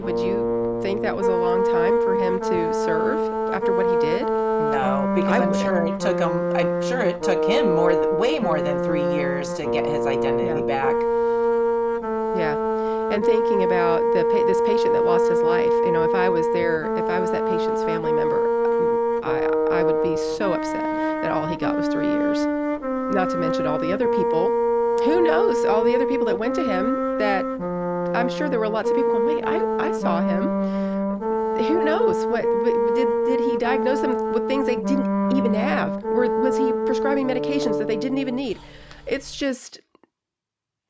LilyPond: \new Staff \with { instrumentName = "bassoon" } { \time 4/4 \tempo 4 = 50 ais,4 ais4 a4 ais8 a8 | g4 f4 dis4 f4 | ais,4 ais4 a4 ais4~ | ais2 a4 ais4 |
dis4 dis'4 d'4 c'4 | ais2 c'4 f4 | ais8 a8 g4 a4 ais4 | a4 g4 a4 d4 | }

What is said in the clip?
would you think that was a long time for him to serve after what he did? No, because I I'm sure it took him. I'm sure it took him more, way more than three years to get his identity Yeah. back. Yeah. And thinking about the this patient that lost his life, you know, if I was there, if I was that patient's family member, mm, I I would be so upset that all he got was 3 years. Not to mention all the other people. Who knows? All the other people that went to him that I'm sure there were lots of people going, "Wait, I I saw him." Who knows what, did did he diagnose them with things they didn't even have or was he prescribing medications that they didn't even need it's just